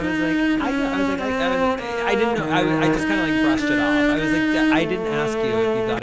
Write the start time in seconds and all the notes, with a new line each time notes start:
0.00 D#4
0.59 C#4
1.18 C4
1.78 A#3
2.37 D#3
2.98 D#4
3.59 D4
4.17 D#4
4.77 A3